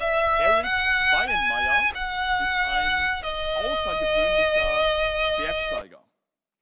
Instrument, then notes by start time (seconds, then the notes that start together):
violin
0.00 E5
0.63 F#5
1.27 G#5
1.94 F#5
3.22 D#5